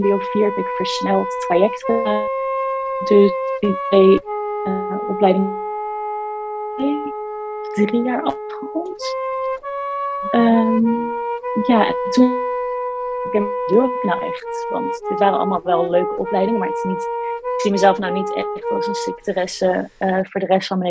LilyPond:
\new Staff \with { instrumentName = "saxophone" } { \time 4/4 \tempo 4 = 100 b'2. c''4~ | c''2 cis''4 gis'4~ | gis'1~ | gis'2. c''4 |
cis''4. b'8 ais'4 b'4~ | b'1 | ais'4 gis'4 fis'8 gis'8 ais'4~ | ais'4 b'8 ais'8 gis'4 ais'4 | }